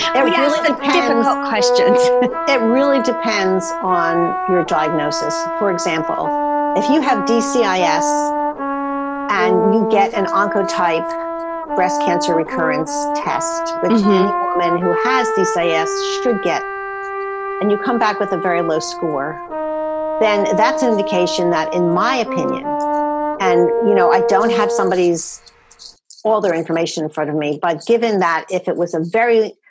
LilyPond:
\new Staff \with { instrumentName = "trombone" } { \time 4/4 \tempo 4 = 77 e'4 cis'4 b4 e'4~ | e'4 fis'4 e'2 | d'4 cis'4 d'4 cis'4 | a4 e'2 d'4 |
c'8 d'8 e'4 f'4 a'4 | g'1 | f'4 dis'2.~ | dis'8 c'8 d'4 ais2 | }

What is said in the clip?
It we really depends. Difficult questions. it really depends on your diagnosis. For example, if you have DCIS and you get an oncotype breast cancer recurrence test, which mm-hmm. any woman who has DCIS should get, and you come back with a very low score, then that's an indication that, in my opinion, and you know, I don't have somebody's all their information in front of me, but given that if it was a very